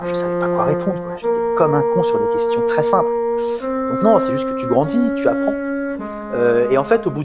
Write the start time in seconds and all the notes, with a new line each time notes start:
0.00 F3
1.21 A#3
3.59 C4
4.80 C#4
5.98 G#3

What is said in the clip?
je savais pas quoi répondre, quoi. J'étais comme un con sur des questions très simples. Donc non, c'est juste que tu grandis, tu apprends. Euh, et en fait, au bout